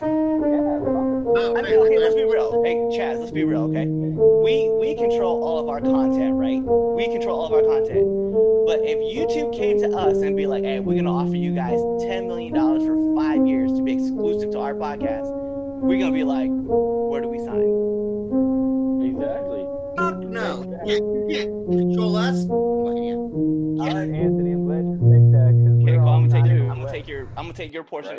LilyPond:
\new Staff \with { instrumentName = "tuba" } { \time 4/4 \tempo 4 = 72 dis'8 d'8 c'8 ais8 a4 ais4 | dis4 a4 ais4 c'4 | ais4 a8 g8 a4 ais8 gis8 | g4 f4 ais4 dis'4 |
c'4 gis4 cis'4 c'4 | ais4 gis4 c'4 cis'4 | fis4 gis4 f4 ais4 | dis4 f4 ais,2 | }